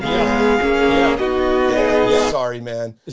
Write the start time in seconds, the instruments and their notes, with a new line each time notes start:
0.00 cello G#3, viola B3, violin G#4 F5
0.60 cello A#3, viola C#4
1.17 cello B3, viola D#4, violin F#4 D#5
1.76 violin G#4